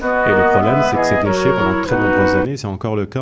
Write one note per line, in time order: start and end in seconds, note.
0.00 0.29 B3
0.00 1.25 B3
0.00 0.62 F#4
0.00 0.60 D#5
0.29 0.60 A#3
0.60 0.91 G#3
0.60 0.94 B4
0.60 0.91 E5
0.91 1.22 E3
0.91 1.24 G#4
0.91 1.24 D#5
1.24 1.87 F#3
1.24 1.56 F#4
1.24 1.86 A#4
1.24 1.86 C#5
1.58 1.87 E4
1.86 2.45 B2
1.86 2.45 D#4
1.86 2.45 F#4
1.86 2.45 B4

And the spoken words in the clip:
Et le problème, c'est que ces déchets, pendant très nombreuses années, c'est encore le cas,